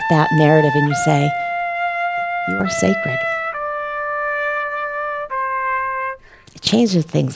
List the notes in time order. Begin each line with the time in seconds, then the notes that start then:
0.00 A5
0.89 F5
2.64 E5
3.53 D5
5.30 C5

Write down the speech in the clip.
that narrative and you say, You are sacred, it changes things